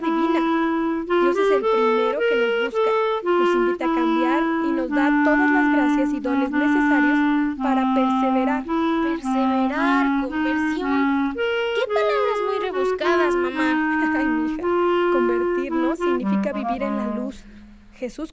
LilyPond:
\new Staff \with { instrumentName = "clarinet" } { \time 4/4 \tempo 4 = 111 e'2 f'8 g'8 a'4 | ais'4 a'4 f'4 e'4~ | e'4 d'2~ d'8 cis'8 | d'2 c'2 |
e'4 c'4 cis'4 dis'4 | cis'4 ais'4 gis'4. fis'8 | f'4 dis'2 f'4~ | f'4 e'8 f'8 g8 gis16 ais16 gis4 | }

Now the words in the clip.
divina. Dios es el primero que nos busca, nos invita a cambiar y nos da todas las gracias y dones necesarios para perseverar. Perseverar, conversión. ¿Qué palabras muy rebuscadas, mamá? Ay, mija, convertirnos significa vivir en la luz. Jesús